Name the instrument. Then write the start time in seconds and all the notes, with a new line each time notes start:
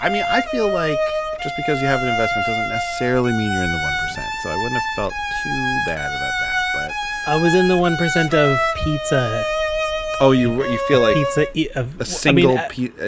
violin
0.00 F5
0.46 D#5
1.38 F5
3.23 F#5
4.15 A5
5.09 G#5
5.96 F#5
6.88 G#5
7.83 F#5
8.30 E5
8.74 D#5
10.60 C#5